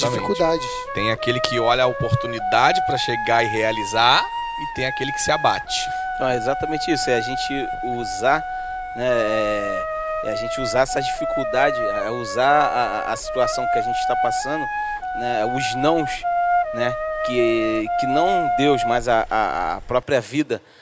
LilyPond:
\new Staff \with { instrumentName = "flute" } { \time 4/4 \tempo 4 = 101 b'4. cis''8 dis''4 cis''4 | fis''4 gis''4 ais''2 | gis''4. fis''2~ fis''8~ | fis''2.~ fis''16 dis''8.~ |
dis''4~ dis''16 e''4 fis''8 e''8 dis''8.~ | dis''16 cis''2 dis''8 f''8 fis''8.~ | fis''16 gis''4 fis''2 f''8. | dis''2 f''2 | }